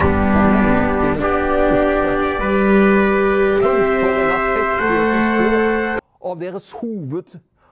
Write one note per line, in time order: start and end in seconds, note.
0.00 1.18 G3
0.00 1.18 B3
0.00 1.19 D4
0.00 1.18 G4
1.18 2.38 B3
1.18 2.38 D4
1.18 2.40 G4
1.18 3.61 D5
2.38 3.58 G3
2.38 4.81 G4
2.38 3.60 B4
3.58 4.78 C4
3.58 5.99 C5
3.58 4.78 E5
4.78 5.99 A3
4.78 5.99 A4
4.78 5.98 F#5